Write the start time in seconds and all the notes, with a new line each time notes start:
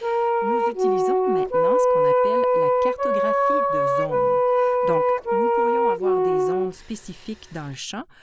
0.00 A#4
0.72 F#4
1.50 B4
2.96 C#5
4.08 B4
5.25 A#4
5.98 F#4